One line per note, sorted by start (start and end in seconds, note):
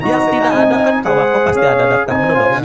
0.00 0.52 D#4
0.00 0.54 F#4
0.00 1.05 D#5
0.00 0.51 A#5
0.51 1.03 C4
0.51 1.04 D#4
0.51 1.02 G#5
1.04 1.54 G#3
1.04 2.08 G#4
1.04 1.53 C5
1.04 1.55 F#5
1.53 2.06 C#4
1.53 2.05 C#5
1.53 2.07 F5
2.07 2.34 C4
2.07 2.34 D#4
2.07 2.58 C5
2.07 2.60 G#5
2.34 2.60 C#4
2.34 2.59 F4